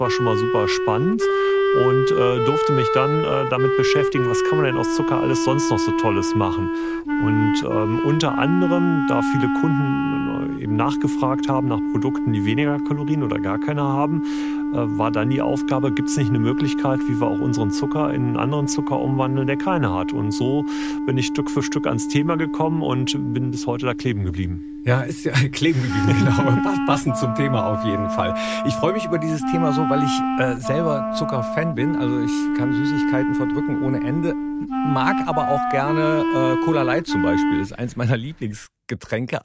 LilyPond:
\new Staff \with { instrumentName = "clarinet" } { \time 4/4 \tempo 4 = 51 fis'4 g'4 a'4 g'8 fis'8 | e'2 d'8 e'8 cis'4~ | cis'4 d'2.~ | d'1~ |
d'1~ | d'2 cis'4 a4~ | a4 c'4 a4 d'4~ | d'4. c'8 b8 e'4 d'8 | }